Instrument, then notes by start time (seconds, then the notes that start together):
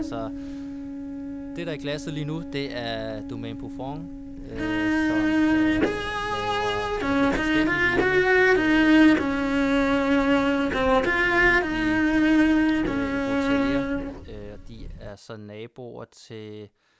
cello
0.00 C#4
4.58 D#4
5.84 G#4
7.01 C#4
7.36 D#4
7.66 F4
8.00 F#4
8.55 D#4
9.18 C#4
10.73 C4
11.05 F4
11.61 D#4
12.86 C#4